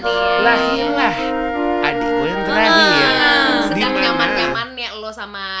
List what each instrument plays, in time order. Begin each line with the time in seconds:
0.00 clarinet A#3, bassoon A#3, oboe F4, flute D5
0.37 clarinet C4, flute D#5
0.75 clarinet D4, oboe A#4, flute F5
1.13 bassoon C4, clarinet D#4
1.52 bassoon D4, clarinet F4
1.90 bassoon A#3, clarinet D4
2.27 bassoon D#4, clarinet D#4, flute G5
3.42 bassoon D4
3.78 bassoon C4, oboe C5, flute G#5
4.35 clarinet F4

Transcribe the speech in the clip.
Iya, iya, iya. Adik gue yang terakhir. Ah. sedang Di mana? nyaman-nyamannya lo sama